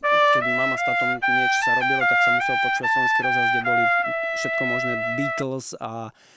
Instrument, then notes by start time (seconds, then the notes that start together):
trumpet
0.02 D5
0.41 E5
0.77 F5
1.21 G5
1.62 A5
1.81 G5
2.00 F5
2.39 G5
2.82 A5
3.22 G5
3.64 F5
4.03 E5